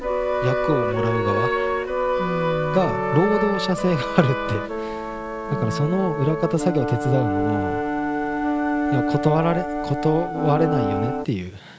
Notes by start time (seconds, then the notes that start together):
0.00 B3 F#4 B4 D5
0.92 A#3 C#5
1.86 B3 B4 D5
2.80 F#3 A4
3.75 G#3 E4 B4
4.67 A3 A4 C#5
6.55 D3 D4 F#5
8.41 D4
10.31 D3 C4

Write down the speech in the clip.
役をもらう側。うんが労働者性があるって。だからその裏方作業を手伝うのをいや断られ断れないよねっていう。